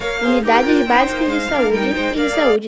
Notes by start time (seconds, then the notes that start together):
0.00 A#3 A#4 C#5 F5
0.21 G#4 C5
0.41 D#4 G4 A#4 G5
0.64 D4 F4
0.86 C4 D#4 C5
1.08 A#3
1.26 G#3 F5
1.51 A#3 D4 A#4
1.70 G3 D#4 G5
1.94 G#3 C5
2.13 A#3 A#4 D5 F5
2.34 G#4